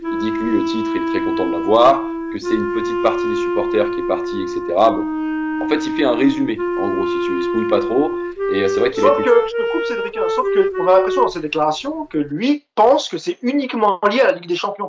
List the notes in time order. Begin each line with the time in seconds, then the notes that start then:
0.00 E4
2.41 F4
4.78 D#4
6.55 F4
8.35 G4
8.92 A4
9.50 A#4
10.12 A4
10.41 G4
10.71 F#4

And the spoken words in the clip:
Il dit que lui, le titre, il est très content de l'avoir, que c'est une petite partie des supporters qui est partie, etc. Bon, en fait, il fait un résumé, en gros, si tu veux. Il se mouille pas trop. Et c'est vrai qu'il Sauf été... que, je te coupe, Cédric, hein, sauf que on a l'impression dans ses déclarations que lui pense que c'est uniquement lié à la Ligue des Champions.